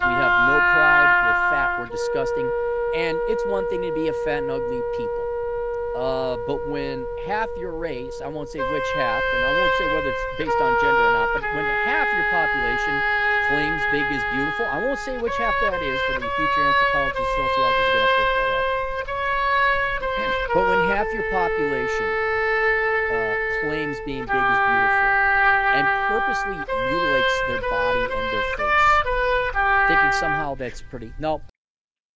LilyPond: \new Staff \with { instrumentName = "oboe" } { \time 4/4 \tempo 4 = 63 f'2 ais'2~ | ais'1~ | ais'4 c''2 ais'4 | gis'1 |
cis''8 c''8 cis''4 c''2 | cis''4 c''8 ais'8 a'2~ | a'4. g'2~ g'8 | c''4 b'8 c''8 d''8 b'8 g'4 | }